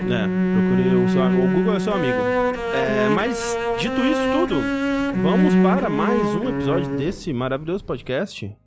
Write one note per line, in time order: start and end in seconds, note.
0.00 1.91 F#3
1.91 2.54 B3
2.54 2.86 A#3
2.86 3.18 G#3
3.21 3.84 A#3
3.84 4.49 C4
4.49 5.13 C#4
5.13 5.78 F#3
5.80 6.42 G#3
6.42 7.06 C#3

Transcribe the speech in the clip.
É, procure o seu O Google é o seu amigo. É, mas, dito isso tudo, vamos para mais um episódio desse maravilhoso podcast.